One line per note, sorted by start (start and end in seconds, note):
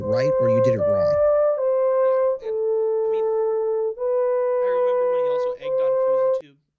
0.00 0.78 C5
0.78 1.57 D5
1.57 2.37 C5
2.41 3.97 A4
3.97 5.57 B4
5.61 6.41 C5